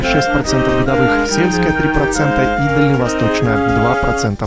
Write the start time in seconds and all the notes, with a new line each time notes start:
0.00 A3 C4 C5 F5
0.23 A#3 D4
0.42 C4 D#4 G4 D#5
0.84 A#3 D4 A#4 F5
1.07 G#3
1.28 G3 D#4 G5
1.49 F3 G#4
1.71 D#3 A#4
1.95 G4
2.13 G#3 C5 F5
2.57 A#3 C#4 A#4
3.01 C4 D#4 D#5
3.23 G#4
3.43 C#4 F5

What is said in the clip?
6% годовых, сельская 3% и дальневосточная 2%